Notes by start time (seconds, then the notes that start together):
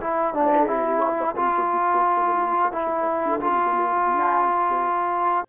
0.00 E4
0.34 D4
0.67 E4
1.36 F4
2.71 E4
3.40 F4